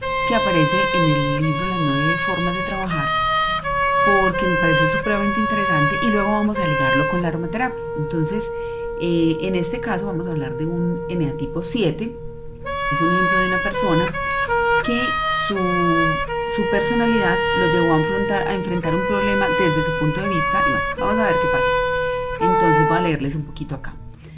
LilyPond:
\new Staff \with { instrumentName = "oboe" } { \time 4/4 \tempo 4 = 83 c''2 cis''2 | dis''4 cis''4 c''4 cis''4~ | cis''4 c''4 ais'2~ | ais'1~ |
ais'4. cis''4. b'8 cis''8 | ais'8 dis''4 cis''4 ais'4.~ | ais'2 b'2 | cis''4 b'2 a'4 | }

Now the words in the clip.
que aparece en el libro Las nueve formas de trabajar, porque me pareció supremamente interesante y luego vamos a ligarlo con la aromaterapia. Entonces, eh, en este caso vamos a hablar de un eneatipo 7, es un ejemplo de una persona que su, personalidad lo llevó a enfrentar, a enfrentar un problema desde su punto de vista. Y bueno, vamos a ver qué pasó. Entonces voy a leerles un poquito acá.